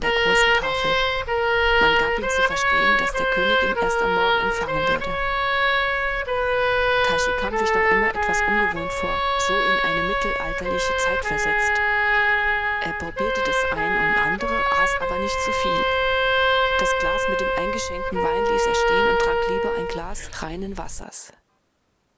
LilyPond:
\new Staff \with { instrumentName = "oboe" } { \time 4/4 \tempo 4 = 96 ais'4 c''4 ais'4. c''8 | cis''4 c''4 ais'4. c''8 | cis''2 b'2 | a'4 gis'4 cis''2~ |
cis''4 c''4 gis'2~ | gis'4 c''4 gis'4 cis''4 | c''1~ | c''4 ais'2. | }